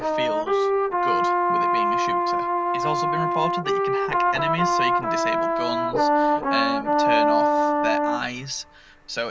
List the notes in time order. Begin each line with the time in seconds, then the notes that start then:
0.00 D#4
0.46 G4
0.91 F4
3.64 G4
4.12 F4
4.37 E4
4.58 F4
5.02 E4
5.95 D4
6.43 C#4
6.84 D4